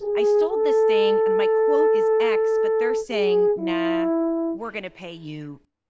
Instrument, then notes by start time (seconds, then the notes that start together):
horn
0.00 G#4
0.48 A4
3.09 G#4
3.57 E4